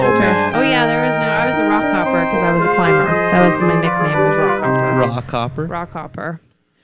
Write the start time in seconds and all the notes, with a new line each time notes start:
0.00 G#3 C4 C5 G#5
0.26 D4
0.51 D#3 D#4 A#4 G5
1.52 D#4
1.81 D4
2.04 C4 C5
2.32 A#3
2.57 G#3 F4 F5
2.82 G3 G4
3.05 F3 G#4 D#5
3.36 D#3 G4
3.60 F3 G#4 D5
3.82 F4 B4
3.98 G#4
4.10 G3 D4 B4
4.38 G4
4.47 F4
4.58 C3 D#4 G4 C5